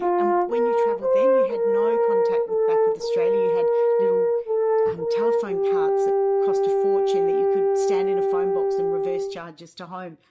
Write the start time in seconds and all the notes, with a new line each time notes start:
0.00 F4
0.49 A#4
1.01 C5
1.49 A#4
2.48 A4
3.00 A#4
4.46 A4
4.97 A#4
5.46 G4